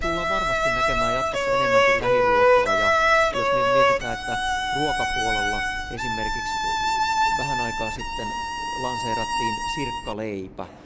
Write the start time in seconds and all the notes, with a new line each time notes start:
0.01 E5
1.33 C#5
2.02 B4
2.66 E5
3.33 C#5
4.01 F#5
5.97 A5
7.98 A#5